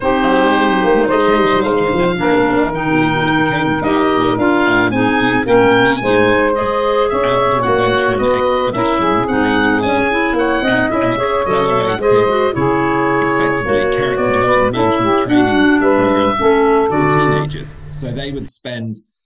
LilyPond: <<
  \new Staff \with { instrumentName = "oboe" } { \time 4/4 \tempo 4 = 110 c''2 dis''4 f''4~ | f''4 g''2 dis''4 | f''4 gis''4 g''4 gis''4 | dis''4 e''4 fis''4 dis''4 |
e''4 fis''4 gis''4 fis''4 | e''4 dis''8 e''16 fis''16 dis''4 cis''4~ | cis''2 d''4 e''4 | fis''4 e''2 d''4 | }
  \new Staff \with { instrumentName = "saxophone" } { \time 4/4 g'2 c''2 | ais'1~ | ais'4 gis'4 ais'4 c''4~ | c''4 cis''2 b'4 |
ais'8 gis'2~ gis'8 cis''8 dis''8~ | dis''8 cis''4. c''4 gis'4~ | gis'4 cis''4. b'8 a'8 g'8 | fis'4 b'4 a'2 | }
  \new Staff \with { instrumentName = "clarinet" } { \time 4/4 dis'1 | d'4 dis'2 g'4 | f'4 dis'4 cis'4 dis'4 | gis'2 fis'2 |
e'4 dis'4 cis'8 e'4 dis'8 | e'8 gis'8 a'4 gis'8 fis'8 e'4~ | e'4 fis'2 e'4 | d'2 cis'4 fis'4 | }
  \new Staff \with { instrumentName = "tuba" } { \time 4/4 c'4. ais8 gis8 g8 gis8 f8 | ais4 dis2 dis'4 | d'4 c'4 ais4 gis4~ | gis4 cis'4 ais4 b4 |
cis'4 c'4 cis'4 ais8 c'8 | cis'4 fis4 gis4 cis4~ | cis4 ais4 b4 cis'4 | d'4 g4 a4 d4 | }
>>